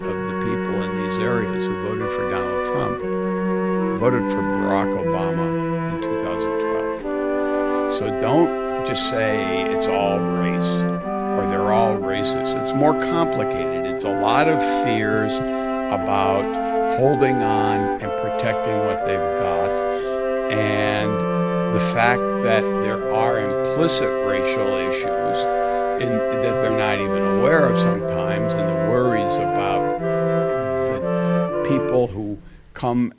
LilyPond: <<
  \new Staff \with { instrumentName = "flute" } { \time 4/4 \tempo 4 = 60 cis''2 d''4 cis''4 | b'2 c''4 d''4 | e''2 d''2 | e''2 f''4 e''4~ |
e''8 f''8 g''4 f''2 | e''4 d''2 e''4~ | e''4 f''4 e''4 d''4 | e''4 f''4 e''4 d''4 | }
  \new Staff \with { instrumentName = "horn" } { \time 4/4 ais'2 b'4 ais'4 | b'2 a'4 g'4~ | g'4 a'2 g'4~ | g'1 |
a'4 g'4 c''4 d''4 | c''2 b'4 c''4~ | c''4 d''4 c''4 b'4 | c''4. b'8 c''4. b'16 a'16 | }
  \new Staff \with { instrumentName = "clarinet" } { \time 4/4 fis'2.~ fis'8. e'16 | d'4 e'2 d'4 | c'2. b4 | c'2 d'4 c'4~ |
c'4 d'4 a'4 g'4~ | g'4 a'4 g'2~ | g'1~ | g'4 f'4 g'4 a'8 f'8 | }
  \new Staff \with { instrumentName = "cello" } { \time 4/4 fis2 b4 fis4 | g4 e4 a4 b4 | c'4 a4 f4 g4 | c2 b4 c'4 |
a4 b4 a4 b4 | c'4 f4 g4 c4 | c'4 b4 c'4 g8 f8 | e4 d4 e8 c8 f8 d8 | }
>>